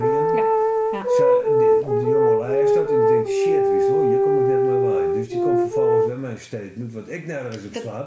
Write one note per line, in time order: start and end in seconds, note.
0.00 1.02 A4
1.04 1.43 B4
1.43 1.83 A4
1.86 2.03 G#4
2.03 2.44 A4
2.45 2.85 G#4
2.85 3.24 A4
3.24 5.29 G4
5.30 5.70 F4
5.70 6.11 A4